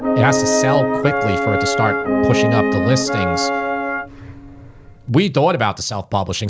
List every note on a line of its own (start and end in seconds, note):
0.00 1.02 C4
0.00 1.02 D#4
0.00 4.08 G#4
0.00 1.03 D#5
1.02 2.04 C#4
1.02 2.05 F5
2.05 3.04 G#3
2.05 3.03 C4
2.05 3.06 D#5
3.03 4.05 C#4
3.03 4.06 C#4
3.03 4.09 F5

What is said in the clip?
it has to sell quickly for it to start pushing up the listings. We thought about the self-publishing.